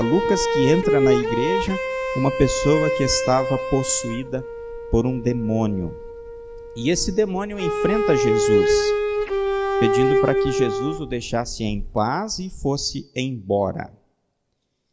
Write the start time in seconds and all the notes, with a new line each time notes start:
0.00 A#4
0.83 G#4
1.24 A#4
1.69 C5
4.22 A#4
7.58 G#4
9.28 G4